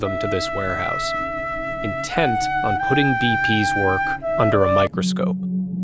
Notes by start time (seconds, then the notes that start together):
0.03 E5
2.09 F#5
2.78 G5
4.21 E5
4.52 D5